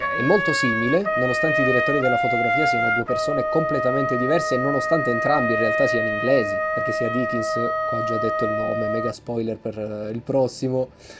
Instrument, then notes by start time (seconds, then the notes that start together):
trumpet
0.00 C#5
1.04 D#5
2.02 F5
3.07 D#5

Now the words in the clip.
È molto simile, nonostante i direttori della fotografia siano due persone completamente diverse e nonostante entrambi in realtà siano inglesi, perché sia Dickens, qua ho già detto il nome, mega spoiler per eh, il prossimo,